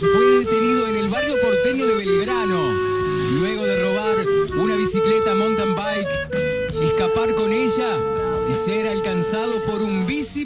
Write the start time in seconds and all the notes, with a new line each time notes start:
0.01 G4
0.43 A4
1.14 D5
1.31 B4
1.78 A4
2.04 G4
2.24 F#4
3.59 B4
4.03 A4
4.24 G4
4.48 F#4
4.91 A4
5.83 D5
6.03 C#5
6.29 B4
6.72 A4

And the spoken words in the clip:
fue detenido en el barrio porteño de Belgrano. Luego de robar una bicicleta mountain bike, escapar con ella y ser alcanzado por un bici